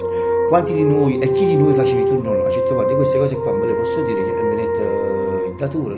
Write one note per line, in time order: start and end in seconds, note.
0.00 0.56 A#4
0.59 1.11 G#4
1.11 2.22 G4
2.23 3.32 C5
3.32 5.55 A#4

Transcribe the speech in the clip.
quanti di noi e chi di noi facevi turno là? Cioè, guardi, queste cose qua me le posso dire che è venuto il datore